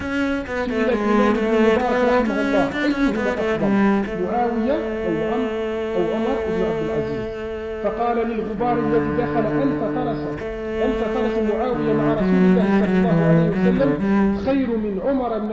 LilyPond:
\new Staff \with { instrumentName = "cello" } { \time 4/4 \tempo 4 = 133 cis'4 b8 a8 gis4 a4 | b4 cis'4 d'8 cis'8 b8 a8 | g4 a2.~ | a1~ |
a2. d4~ | d2. a4~ | a2 d4 fis4 | g8 fis8 e4 fis8 d8 g4 | }